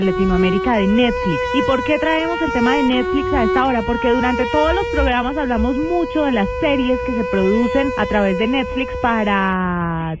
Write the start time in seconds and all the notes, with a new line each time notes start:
0.00 F#4
0.73 B4
2.18 A#4
2.93 F#4
3.65 A#4
5.12 B4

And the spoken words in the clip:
Latinoamérica de Netflix. ¿Y por qué traemos el tema de Netflix a esta hora? Porque durante todos los programas hablamos mucho de las series que se producen a través de Netflix para